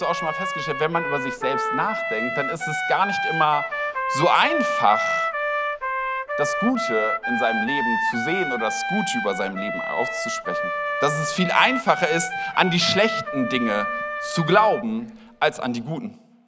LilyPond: \new Staff \with { instrumentName = "trumpet" } { \time 4/4 \tempo 4 = 129 cis''2 b'4 a'4 | e''4. fis''4 g''4 e''8 | d''8 c''4 d''4 e''4 d''8~ | d''8 c''4 d''4 e''4 g''8~ |
g''8 a''4 fis''4 g''4. | fis''8 e''2 d''4.~ | d''8 e''4 fis''4 g''8 fis''8 e''8~ | e''8 d''2.~ d''8 | }